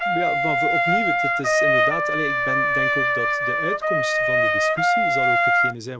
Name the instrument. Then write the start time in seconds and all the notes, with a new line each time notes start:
trumpet
0.00 F5
1.43 D#5
1.90 D5
3.81 D#5
4.77 F5